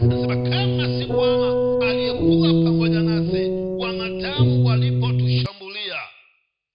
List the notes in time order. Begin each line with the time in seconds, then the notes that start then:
0.00 B2
1.09 B3
2.19 E3
3.26 F#3
4.37 B2